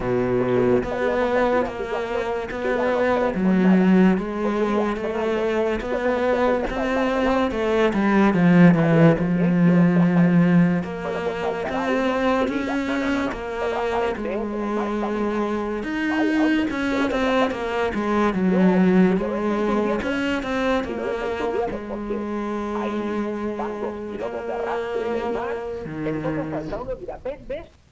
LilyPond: \new Staff \with { instrumentName = "cello" } { \time 4/4 \tempo 4 = 72 b,4 b4 ais4 b4 | fis4 gis4 a4 b4 | c'4 a8 g8 f8 e8 f4~ | f4 ais4 c'4 cis'4 |
ais4 gis2 dis'4 | cis'8 c'8 ais8 gis8 fis4 gis4 | cis'8 c'8 ais4 gis2~ | gis4 ais2 dis4 | }